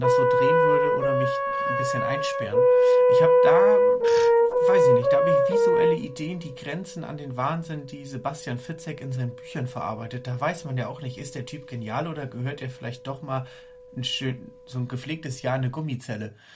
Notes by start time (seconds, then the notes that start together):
0.01 B4
1.00 C#5
2.52 B4
4.00 A#4
4.51 B4
5.01 C#5
5.50 A#4
6.00 B4